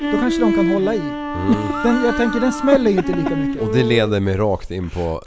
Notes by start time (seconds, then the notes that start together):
0.00 D4
0.24 E4
0.80 D4
3.02 C#4
3.57 A3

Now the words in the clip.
Då kanske de kan hålla i. Mm. Den, jag tänker den smäller ju inte lika mycket. Och det leder mig rakt in på...